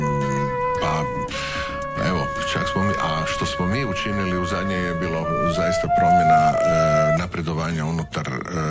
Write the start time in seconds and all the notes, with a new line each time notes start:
0.00 B4
1.32 C#5
5.22 D5
5.52 E5
5.86 F5
6.52 E5